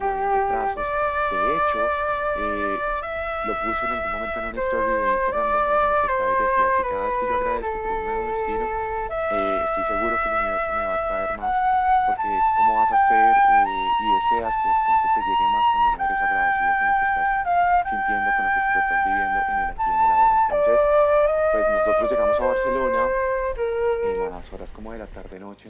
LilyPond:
\new Staff \with { instrumentName = "flute" } { \time 4/4 \tempo 4 = 79 g'4 d''2. | e''2 c''4 d''4 | c''4 b'4 a'2 | e''2. fis''4 |
a''4 g''4 ais''4 a''4 | ais''4 g''2 f''8 g''8~ | g''2 a''4 d''4 | dis''4 d''8 c''4. ais'4 | }